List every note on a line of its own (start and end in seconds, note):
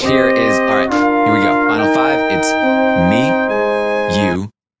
0.00 0.88 C4
0.00 0.87 G4
0.00 0.87 C5
0.00 0.91 D#5
0.87 1.75 D4
0.87 1.74 F4
0.87 2.62 A#4
0.87 1.77 F5
1.75 2.61 D#4
1.75 4.36 D#4
1.75 3.49 G5
2.61 3.48 C4
2.61 4.36 C5
3.48 4.35 G#3
3.48 4.36 G#5